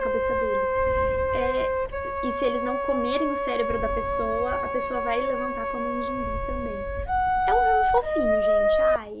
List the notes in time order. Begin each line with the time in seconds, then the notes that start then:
0.00 C5
1.90 C#5
7.06 F#5
8.02 D#5